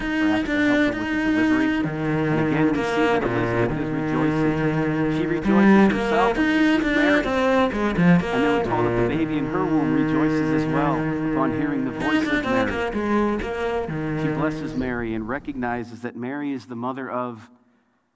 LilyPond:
\new Staff \with { instrumentName = "cello" } { \time 4/4 \tempo 4 = 130 dis'4 d'4 dis'2 | dis2 ais4 ais,4 | dis2.~ dis8. g16~ | g8. ais4 dis'4 d'4 c'16~ |
c'8. gis8 f8 ais4 ais,4 dis16~ | dis1~ | dis2 dis'8 d'8 c'8 ais8 | gis4 ais4 dis2 | }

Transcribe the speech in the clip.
perhaps to help her with the delivery. And again, we see that Elizabeth is rejoicing. She rejoices herself when she sees Mary. And then we're told that the baby in her womb rejoices as well upon hearing the voice of Mary. She blesses Mary and recognizes that Mary is the mother of